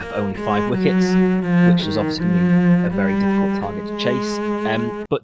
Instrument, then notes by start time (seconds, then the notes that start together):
cello
0.00 A#3
0.36 G#3
0.72 F#3
1.42 F3
1.82 D#3
2.19 F3
2.90 G3
3.61 G#3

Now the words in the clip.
for only five wickets, which is obviously going to be a very difficult target to chase. Um, but